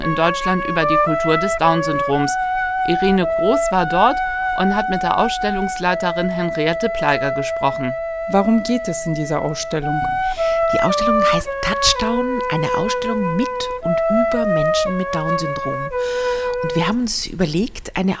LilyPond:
\new Staff \with { instrumentName = "flute" } { \time 4/4 \tempo 4 = 113 cis''4. d''8 e''4 cis''4 | fis''2 e''4 fis''4~ | fis''2. e''4~ | e''1~ |
e''2~ e''8 fis''4 e''8~ | e''8 d''4 cis''4 b'4.~ | b'2 e''4 dis''4 | cis''2 b'2 | }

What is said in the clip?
in Deutschland über die Kultur des Down-Syndroms. Irene Groß war dort und hat mit der Ausstellungsleiterin Henriette Pleiger gesprochen. Warum geht es in dieser Ausstellung? Die Ausstellung heißt Touchdown, eine Ausstellung mit und über Menschen mit Down-Syndrom. Und wir haben uns überlegt, eine